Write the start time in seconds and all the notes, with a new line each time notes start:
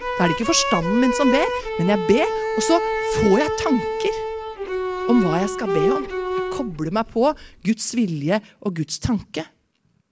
0.00 B4
0.43 C#5
0.81 B4
1.63 A4
4.56 G4
4.67 F#4
5.64 G4
6.10 F#4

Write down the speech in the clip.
Da er det ikke forstanden min som ber, men jeg ber, og så får jeg tanker om hva jeg skal be om. Jeg kobler meg på Guds vilje og Guds tanke.